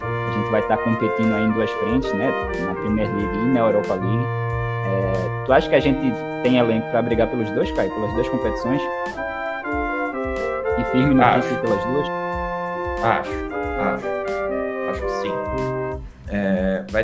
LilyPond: <<
  \new Staff \with { instrumentName = "trumpet" } { \time 4/4 \tempo 4 = 120 d''4. dis''8 f''4 d''4 | dis''4 d''8 c''2~ c''8 | d''2. g''4~ | g''2.~ g''16 ais''8.~ |
ais''4~ ais''16 a''4 g''4 f''8.~ | f''16 e''4 f''4 g''4 a''8.~ | a''2~ a''8 g''8 f''4 | g''8 f''8 dis''4 d''8 c''4. | }
  \new Staff \with { instrumentName = "horn" } { \time 4/4 ais'2 c''4 ais'4~ | ais'2 a'2 | ais'1~ | ais'1~ |
ais'16 c''2 e''4 a'8 b'16~ | b'16 c''2.~ c''8.~ | c''2. b'8 c''8 | d''4. c''8 b'4 g'4 | }
  \new Staff \with { instrumentName = "trombone" } { \time 4/4 f'1 | dis'8 f'8 g'4 f'2~ | f'2. dis'4~ | dis'2.~ dis'8. f'16~ |
f'16 g'4 f'4 e'4 f'8.~ | f'16 g'4 a'4 g'4 f'8.~ | f'2~ f'8 g'8 gis'4 | g'2 f'8 dis'4. | }
  \new Staff \with { instrumentName = "tuba" } { \time 4/4 ais,4 ais4 a4 ais8 a8 | g4 f8 dis8 f2 | ais,2. dis4~ | dis2~ dis16 dis'4.~ dis'16~ |
dis'16 e'4 f'4 cis'4 d'8.~ | d'16 c'8 ais8 a8 g8 f8 e8 f8.~ | f4. f'4 dis'8 d'8 c'8 | b8 g8 c'4 g4 c4 | }
>>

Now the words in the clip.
A gente vai estar tá competindo aí em duas frentes, né? Na Premier League e na Europa League. É, tu acha que a gente tem elenco para brigar pelos dois, Caio? Pelas duas competições? E firme no título pelas duas? Acho, acho. Acho que sim. É, vai